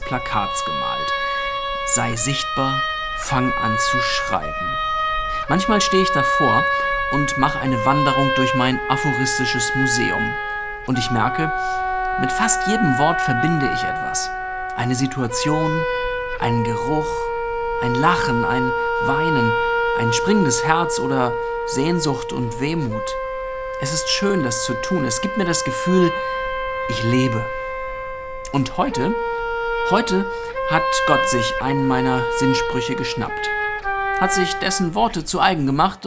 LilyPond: \new Staff \with { instrumentName = "oboe" } { \time 4/4 \tempo 4 = 55 cis''2 dis''4 cis''4 | dis''4 cis''2 c''4 | gis'2 fis'2~ | fis'2 b'4 ais'4~ |
ais'1~ | ais'4 c''2.~ | c''2~ c''8 ais'4. | c''4 ais'4. gis'8 g'4 | }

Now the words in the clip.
Plakats gemalt. Sei sichtbar, fang an zu schreiben. Manchmal stehe ich davor und mache eine Wanderung durch mein aphoristisches Museum. Und ich merke, mit fast jedem Wort verbinde ich etwas. Eine Situation, einen Geruch, ein Lachen, ein Weinen, ein springendes Herz oder Sehnsucht und Wehmut. Es ist schön, das zu tun. Es gibt mir das Gefühl, ich lebe. Und heute, heute hat Gott sich einen meiner Sinnsprüche geschnappt. Hat sich dessen Worte zu eigen gemacht